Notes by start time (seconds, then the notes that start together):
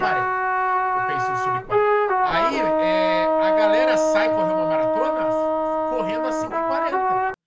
0.00 F#4
1.70 G#4
2.09 F#4
2.32 E4
2.53 D#4
6.50 E4
6.92 F#4